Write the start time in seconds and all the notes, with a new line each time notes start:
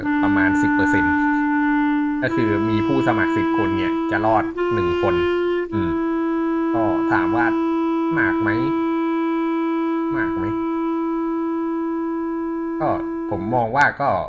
0.00 D4
2.26 E4
4.54 F4
5.68 E4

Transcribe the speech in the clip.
ประมาณสิบเปอร์เซ็นก็คือมีผู้สมัครสิบคนเนี่ย จะรอดหนึ่งคนอืมก็ถามว่ามากไหมมากไหมก็ผมมองว่าก็